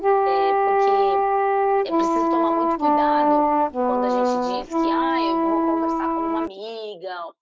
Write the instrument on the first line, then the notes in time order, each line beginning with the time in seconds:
saxophone
0.00 G4
1.85 E4
2.77 D4
3.70 B3
4.67 E4